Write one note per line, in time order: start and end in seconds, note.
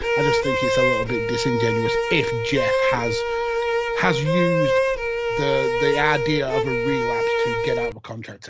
0.02 0.42 A#4
0.42 1.05 C5
1.06 2.54 A#4
2.54 2.96 C5
2.98 4.24 A#4
4.24 4.96 C5
4.96 6.44 A#4
6.49 6.64 A4
6.64 7.91 A#4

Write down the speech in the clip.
I just think it's a little bit disingenuous if Jeff has has used the the idea of a relapse to get out of a contract.